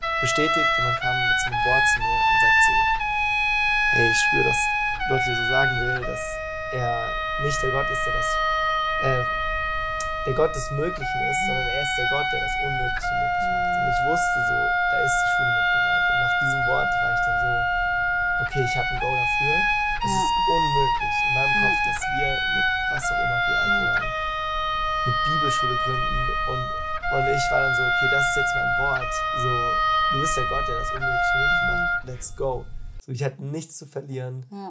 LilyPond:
\new Staff \with { instrumentName = "oboe" } { \time 4/4 \tempo 4 = 60 e''4 fis''8 gis''8 a''4 gis''4~ | gis''4 fis''4 dis''2~ | dis''2. fis''4~ | fis''4 f''2.~ |
f''2~ f''8 fis''8 gis''4 | ais''4 gis''4 fis''4 f''4 | dis''2. f''4~ | f''4 dis''2 f''4 | }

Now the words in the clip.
bestätigt. Jemand kam mit so einem Wort zu mir und sagt so, hey, ich spüre, dass Gott dir so sagen will, dass er nicht der Gott ist, der das äh, der Gott des Möglichen ist, mhm. sondern er ist der Gott, der das Unmögliche möglich macht. Mhm. Und ich wusste so, da ist die Schule mit gemeint. Und nach diesem Wort war ich dann so, okay, ich habe ein Go dafür. Es ja. ist unmöglich in meinem Kopf, dass wir mit was auch immer, wie alt ja. wir waren, eine Bibelschule gründen und, und ich war dann so, okay, das ist jetzt mein Wort, so, du bist der Gott, der das Unmögliche möglich mhm. macht, let's go. So, ich hatte nichts zu verlieren.